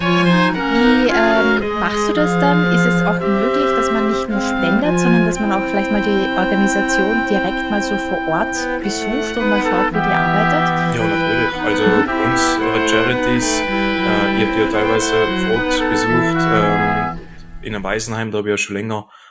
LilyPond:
<<
  \new Staff \with { instrumentName = "oboe" } { \time 4/4 \tempo 4 = 112 gis''4 fis''4 f''4 dis''4 | f''2 e''2 | f''4 gis''4 g''2~ | g''1~ |
g''8 fis''2 e''4.~ | e''8 g''4 fis''4 e''4 fis''8~ | fis''4 g''2~ g''8 fis''16 g''16 | fis''2 e''2 | }
  \new Staff \with { instrumentName = "oboe" } { \time 4/4 cis''8 c''8 ais'4 gis'8 ais'8 c''4~ | c''1~ | c''1~ | c''1~ |
c''4. b'8 a'8 g'4.~ | g'8 b'4. a'8 g'4 c''8~ | c''8 b'2. c''8~ | c''4 b'8 a'4 fis'8 gis'4 | }
  \new Staff \with { instrumentName = "clarinet" } { \time 4/4 f'8 dis'8 cis'8 dis'8 f'8 fis'8 gis'4~ | gis'2 g'2 | c'4 f'4 e'2~ | e'1~ |
e'4. dis'4 b4.~ | b8 e'4 dis'4 e'4.~ | e'8 dis'4 e'2~ e'8~ | e'4 dis'4 e'4 b4 | }
  \new Staff \with { instrumentName = "cello" } { \time 4/4 f4 ais4 cis'4 gis4 | f2 c'2 | gis8 g8 f4 c'2~ | c'1 |
b8 a4 b4 e4.~ | e4. b4 c'8 b8 a8~ | a8 b8 a8 g8 fis8 g8 c'8 b8 | a8 fis8 b4 e2 | }
>>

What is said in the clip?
wie ähm, machst du das dann? Ist es auch möglich, dass man nicht nur spendet, sondern dass man auch vielleicht mal die Organisation direkt mal so vor Ort besucht und mal schaut, wie die arbeitet? Ja, natürlich. Also mhm. bei uns äh, Charities, äh, ihr habt ja teilweise vor Ort besucht, ähm, in einem Waisenheim, da habe ich ja schon länger